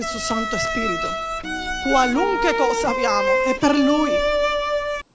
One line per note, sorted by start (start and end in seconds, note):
0.00 1.43 E5
1.44 2.14 F#5
2.14 2.86 A#4
2.86 3.58 C5
3.61 5.02 D5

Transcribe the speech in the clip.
il suo Santo Spirito. Qualunque cosa abbiamo è per Lui.